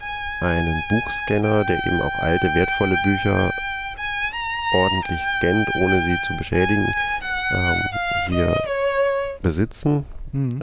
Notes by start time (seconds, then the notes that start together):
0.00 G#5
1.42 G5
3.97 G#5
4.32 A#5
5.02 G5
6.51 G#5
7.21 F#5
7.92 F5
8.31 D#5
8.65 C#5